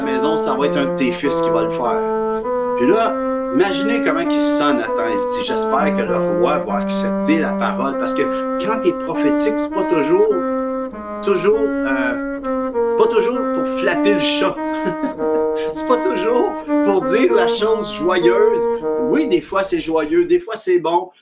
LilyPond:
\new Staff \with { instrumentName = "bassoon" } { \time 4/4 \tempo 4 = 99 a4 f4 e4 a4 | b4 c'4 cis'4 d'4 | b4 a8 g8 f4 g4~ | g4 c'2 d'4 |
dis'4 c'4 gis4 cis'4~ | cis'8 c'8 ais4 c'4 d'4 | dis'4 dis4 dis'4. d'8 | c'8 ais8 gis4 ais4 dis4 | }